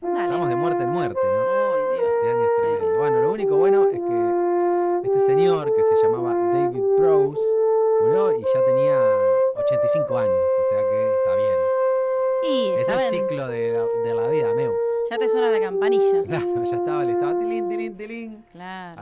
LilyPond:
\new Staff \with { instrumentName = "horn" } { \time 4/4 \tempo 4 = 107 f'2 c''4. ais'8~ | ais'4 a'4 g'4 f'4~ | f'4 g'4 a'4 f'4 | g'4 a'2 c''4~ |
c''4 d''4 c''2~ | c''1 | ais'2. a'4 | g'4 f'2. | }